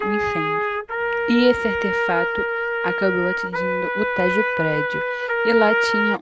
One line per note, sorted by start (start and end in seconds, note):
0.00 0.85 G#4
0.89 3.52 A#4
3.52 5.28 B4
5.28 6.16 A#4